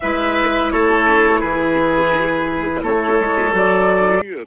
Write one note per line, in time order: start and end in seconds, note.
0.00 0.72 G#3
0.00 3.52 E4
0.00 0.72 B4
0.00 0.70 E5
0.70 1.42 A3
0.70 1.40 A4
0.70 1.40 C#5
1.40 2.83 E3
1.40 2.81 G#4
1.40 2.81 B4
2.82 3.18 A3
2.82 4.22 A4
2.82 3.55 C#5
3.20 3.53 G#3
3.52 4.22 F#3
3.52 4.22 F#4
3.52 4.22 D5